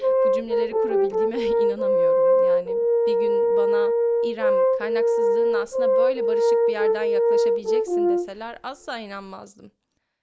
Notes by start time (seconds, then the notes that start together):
0.00 C5
0.48 A#4
0.72 A4
0.89 G4
1.11 A4
1.33 A#4
1.77 C5
2.65 A#4
4.39 C5
4.79 A#4
5.71 C5
6.15 A#4
6.76 A4
6.97 A#4
7.64 A4
7.86 F4